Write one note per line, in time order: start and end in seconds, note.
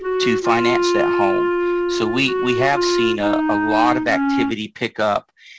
0.00 0.41 F#4
0.41 2.23 F4
2.24 2.69 F#4
2.72 3.17 F4
3.17 4.06 D#4
4.06 4.51 C#4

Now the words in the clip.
to finance that home. So we, we have seen a, a lot of activity pick up.